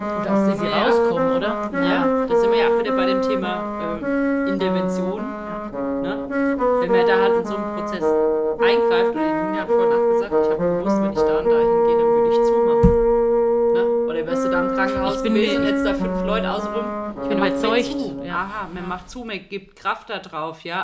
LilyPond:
\new Staff \with { instrumentName = "bassoon" } { \time 4/4 \tempo 4 = 105 gis8 g8 gis8 ais8 c'8 gis8 cis'8 c'8 | ais4 c'4 gis4 cis'4 | fis4 gis4 cis4 cis'8 b8 | ais4 gis4 dis4 ais4 |
dis'4 ais4 dis8 f8 g8 dis8 | ais1~ | ais4 c'2 cis'4 | fis4 gis4 cis2 | }